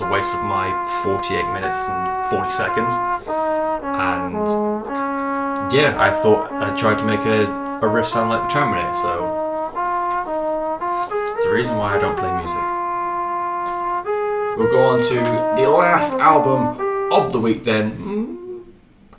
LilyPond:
\new Staff \with { instrumentName = "trombone" } { \time 4/4 \tempo 4 = 111 f'2. fis'4~ | fis'4 f'4 dis'4 cis'4 | gis4 cis'2 dis'4 | cis'2~ cis'8 dis'8 f'4~ |
f'4 dis'4 f'4 dis'4 | f'8 gis'8 ais'8 dis'8 gis'8 fis'8 f'4~ | f'2 gis'4 ais'4 | dis'4. d'16 c'16 d'4 g'4 | }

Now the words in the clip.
a waste of my 48 minutes and 40 seconds. And yeah, I thought I tried to make a, a riff sound like the Terminator, so it's the reason why I don't play music. We'll go on to the last album of the week then. Mm,